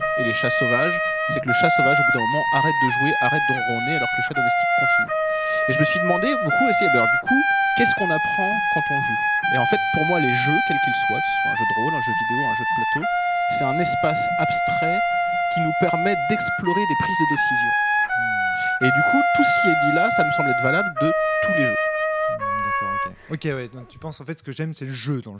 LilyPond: \new Staff \with { instrumentName = "trumpet" } { \time 4/4 \tempo 4 = 83 dis''2 f''4 ais''4 | gis''4 fis''4 f''4 dis''4~ | dis''4 f''4 g''4 gis''4~ | gis''4 g''2. |
a''2 f''2~ | f''2. ais''4 | gis''4 fis''4 f''2~ | f''4 dis''2 cis''4 | }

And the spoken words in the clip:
et les chats sauvages. C'est que le chat sauvage, au bout d'un moment, arrête de jouer, arrête d'enronner, alors que le chat domestique continue. Et je me suis demandé beaucoup, essayer, alors du coup, qu'est-ce qu'on apprend quand on joue? Et en fait, pour moi, les jeux, quels qu'ils soient, que ce soit un jeu de rôle, un jeu vidéo, un jeu de plateau, c'est un espace abstrait qui nous permet d'explorer des prises de décision. Et du coup, tout ce qui est dit là, ça me semble être valable de tous les jeux. Hmm, D'accord, ok. Ok, ouais, donc tu penses en fait ce que j'aime c'est le jeu dans le